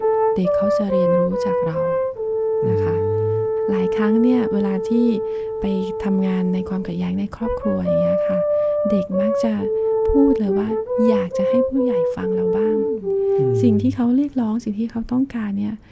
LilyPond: \new Staff \with { instrumentName = "horn" } { \time 4/4 \tempo 4 = 138 a'4 d''4 c''4 b'4 | c''4 a'2.~ | a'1~ | a'1~ |
a'4 b'8 cis''8 d''2~ | d''4 cis''4 a'2 | g'8 a'8 b'4 c''4 b'4 | a'2 g'2 | }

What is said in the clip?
เด็กเขาจะเรียนรู้จากเรานะคะอืมหลายครั้งเนี่ยเวลาที่ไปทำงานในความขัดแย้งในครอบครัวอย่างเงี้ยค่ะเด็กมักจะพูดเลยว่าอยากจะให้ผู้ใหญ่ฟังเราบ้างอืมสิ่งที่เขาเรียกร้องสิ่งที่เขาต้องการเนี่ย